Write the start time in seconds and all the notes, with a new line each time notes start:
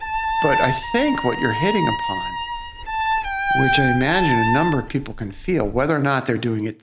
0.00 A5
0.81 A#5
2.85 A5
3.24 G5
4.06 A5